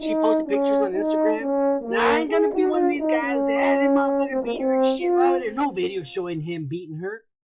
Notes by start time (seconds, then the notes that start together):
0.00 D#4
0.45 C#4
0.93 D#4
1.37 C#4
1.80 A#3
2.28 G#4
2.54 F#4
2.72 F4
2.99 D#4
3.20 C#4
4.30 C4
4.44 A#3
4.57 C4
4.99 F4